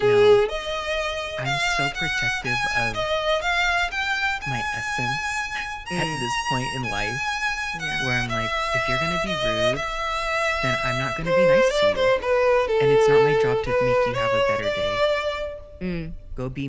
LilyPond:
\new Staff \with { instrumentName = "violin" } { \time 4/4 \tempo 4 = 123 gis'4 dis''2 f''4 | fis''4 gis''4 dis''4 f''4 | g''4 gis''2. | ais''2 gis''2 |
fis''4 e''2 dis''4 | e''2. c''4 | d''8 c''8 b'4 a'2 | b'4 cis''4 d''2 | }